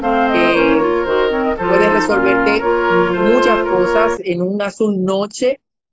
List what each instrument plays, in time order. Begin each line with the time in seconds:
0.00 bassoon A3, clarinet C4, oboe C5, flute F5
0.28 flute D#5
0.53 bassoon A#3, clarinet C#4, flute C#5
0.77 clarinet F4, oboe A#4
1.04 bassoon D#3, clarinet F#4, flute C5
1.29 clarinet C4, flute C#5
1.43 flute D#5
1.56 bassoon F3, clarinet F4, oboe A4, flute C5
1.85 clarinet D#4
2.07 bassoon A#2, clarinet C#4, oboe F4, flute A#4
2.58 bassoon A#3, clarinet F4, oboe A#4, flute C#5
3.12 bassoon A3, flute C5, oboe C5
3.63 bassoon A#3, oboe A#4, flute C#5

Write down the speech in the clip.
eh, puede resolverte muchas cosas en un azul noche